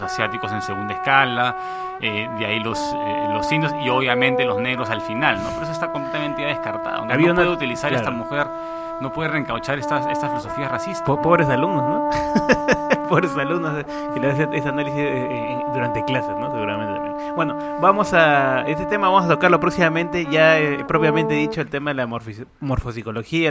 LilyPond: \new Staff \with { instrumentName = "trombone" } { \time 4/4 \tempo 4 = 89 fis'2. e'4 | d'2 b4 e'4~ | e'1~ | e'2~ e'8 d'4 e'8~ |
e'8 d'2. cis'8~ | cis'8 d'2.~ d'8~ | d'1~ | d'2 cis'4 a4 | }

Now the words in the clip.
asiáticos en segunda escala, eh, de ahí los, eh, los indios y obviamente los negros al final, ¿no? Pero eso está completamente ya descartado. No, puede utilizar esta mujer, no puede reencauchar estas, estas filosofías racistas. pobres alumnos, ¿no? pobres alumnos que le hacen ese análisis eh, durante clases, ¿no? Seguramente también. Bueno, vamos a... Este tema vamos a tocarlo próximamente, ya propiamente dicho, el tema de la morfopsicología,